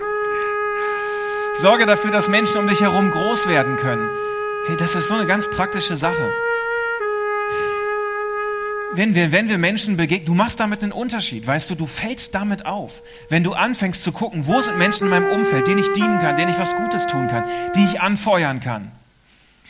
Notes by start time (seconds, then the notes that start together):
0.00 G#4
6.01 A#4
7.00 G#4
9.00 A#4
14.48 G#4
15.00 G4
16.00 F4